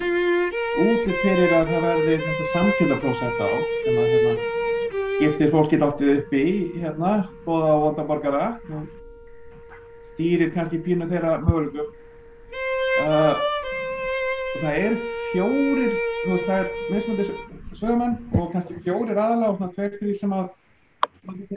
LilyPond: \new Staff \with { instrumentName = "violin" } { \time 4/4 \tempo 4 = 110 f'4 ais'4 c''4 ais'4 | c''4. ais'4. a'4 | ais'4 g'4 ais'2~ | ais'1~ |
ais'1~ | ais'2. c''4 | d''4 c''2 ais'4~ | ais'1 | }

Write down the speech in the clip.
útlitt fyrir að það verði þetta samkjöndaprósett á sem að hérna skiptir fólki dáltið upp í hérna, góða og vonda borgara og stýrir kannski pínu þeirra möguleikum. Uh, og það er fjórir þú veist það er mismöndi sögumenn og kannski fjórir aðala og svona tveir þrý sem að